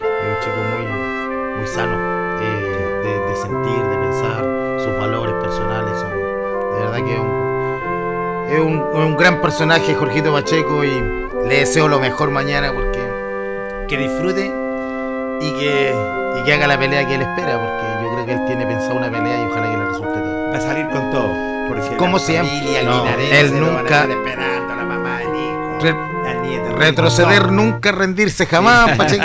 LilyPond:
<<
  \new Staff \with { instrumentName = "trumpet" } { \time 4/4 \tempo 4 = 69 f''4 e''8 d''2~ d''8 | c''4 e''4 d''2 | c''2 d''4 b'4 | c''4 d''2. |
e''2 f''4 gis''4 | g''8. ais''16 gis''4 f''4 fis''4 | gis''4 f''4. dis''8 cis''8 c''8 | ais'4 c''2 ais'4 | }
  \new Staff \with { instrumentName = "horn" } { \time 4/4 c''2. b'4 | g'4 c''2 b'4 | g'4 a'2 g'4 | fis'4 g'4 b'2 |
c''1 | cis''4 c''4 ais'2 | gis'2 f'2 | ais'2 a'4 f'4 | }
  \new Staff \with { instrumentName = "trombone" } { \time 4/4 a'4 g'4 a'4 g'8 f'8 | e'4 g'4 a'4 g'8 f'8 | e'4 f'4 d'2 | c'4 b8 d'8 g'2~ |
g'2 c'4 f'4~ | f'4 dis'4 f'4 dis'4~ | dis'4 cis'4 c'4 ais8 c'8 | cis'4 fis'4 f'8 dis'8 d'4 | }
  \new Staff \with { instrumentName = "tuba" } { \time 4/4 a8 b8 c'4 f4 g4 | c4 c'4 f4 g4 | c4 f4 fis4 g4 | a4 b4 g2 |
c'2 gis8 g8 f4 | ais4 c'4 d'4 dis'4 | c'4 cis'4 a4 ais8 gis8 | fis8 f8 dis4 f4 ais,4 | }
>>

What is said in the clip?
es un chico muy, muy sano eh, Sí. de, de sentir, de pensar, sus valores personales son, de verdad que es un, es un, un gran personaje, Jorgito Pacheco, y le deseo lo mejor mañana porque que disfrute y que, y que haga la pelea que él espera, porque yo creo que él tiene pensado una pelea y ojalá que le resulte todo. Va a salir con todo. Porque Como la siempre. familia, el No, él lo van a nunca- estar esperando, la mamá, el hijo, Re- nietas. los Retroceder nunca, rendirse jamás, Pacheco.